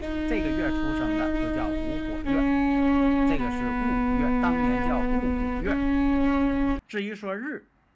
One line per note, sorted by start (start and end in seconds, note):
0.00 2.24 D#4
2.24 3.37 C#4
3.38 5.64 B3
5.66 6.79 C#4